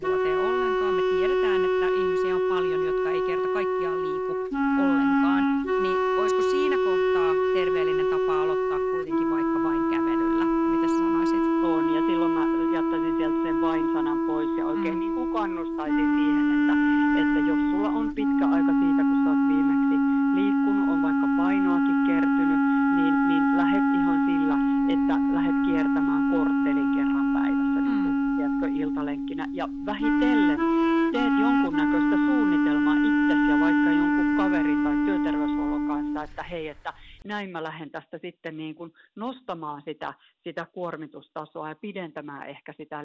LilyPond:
\new Staff \with { instrumentName = "clarinet" } { \time 4/4 \tempo 4 = 53 fis'1 | cis'4 fis'2. | e'1~ | e'2 d'2 |
cis'1~ | cis'1~ | cis'2~ cis'8 d'8 e'8 cis'8 | d'1 | }